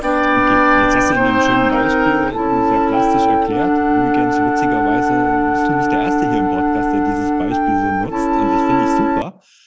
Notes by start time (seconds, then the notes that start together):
0.00 B3 D4 D5 G5
1.15 C4 D#4 C5
1.73 A#4
2.31 E4 A4 A5
2.37 C#4
2.92 G5
3.47 D4 F#5
7.48 G5
8.09 C#4 E4 A5